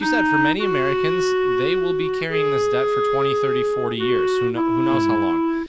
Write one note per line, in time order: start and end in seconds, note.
0.00 0.56 D#4
0.56 2.26 F#4
2.28 3.96 G#4
3.96 4.53 F#4
4.53 5.66 E4